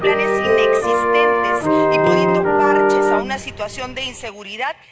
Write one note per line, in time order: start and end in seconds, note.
0.00 0.42 G3
0.00 0.81 G4
0.00 0.41 A#4
0.00 0.81 D#5
0.43 0.82 A3
0.43 0.83 C5
0.81 1.61 A#3
0.81 1.61 F4
0.81 1.63 A#4
0.81 1.62 D5
1.61 2.01 D#3
1.61 2.42 D#4
1.61 3.26 G4
1.61 2.44 C5
2.02 2.42 F3
2.43 3.28 G3
2.43 3.24 D4
2.43 3.25 A#4